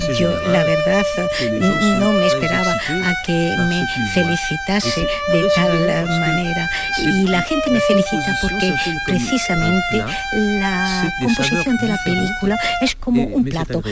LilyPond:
\new Staff \with { instrumentName = "violin" } { \time 4/4 \tempo 4 = 149 d''1 | e''4 d''4 e''4 fis''4 | g''1 | d''2. f''4 |
g''2 f''8 dis''8 d''4 | g''2. f''4~ | f''4 g''2. | gis''4 fis''2 f''4 | }